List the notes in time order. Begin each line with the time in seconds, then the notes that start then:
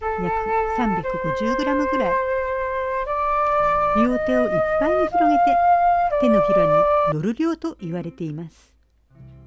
0.01 A4
1.03 C5
3.06 D5
4.08 D#5
5.10 F5
6.10 D5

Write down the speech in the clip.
約 350g ぐらい。両手をいっぱいに広げて手のひらに乗る量と言われています。